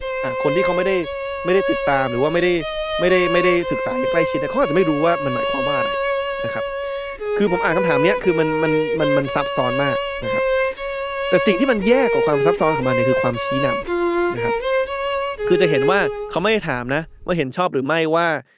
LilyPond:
\new Staff \with { instrumentName = "violin" } { \time 4/4 \tempo 4 = 117 c''2 cis''2~ | cis''4 dis''4 cis''4 c''4~ | c''4 cis''2.~ | cis''2 gis'8 ais'8 b'4 |
ais'4. c''8 cis''2 | c''4 cis''2 ais'4 | gis'8 ais'8 c''4 cis''4 f'4 | ais'8 c''8 cis''4 gis'2 | }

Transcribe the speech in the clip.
อะคนที่เขาไม่ได้ไม่ได้ติดตามหรือว่าไม่ได้ไม่ได้ไม่ได้ศึกษาอย่างใกล้ชิดเนี่ยเขาอาจจะไม่รู้ว่ามันหมายความว่าอะไรนะครับคือผมอ่านคำถามเนี้ยคือมันมันมันมันซับซ้อนมากนะครับแต่สิ่งที่มันแย่กว่าความซับซ้อนของมันเนี่ยคือความชี้นำนะครับคือจะเห็นว่าเขาไม่ได้ถามนะ ว่าเห็นชอบหรือไม่ว่า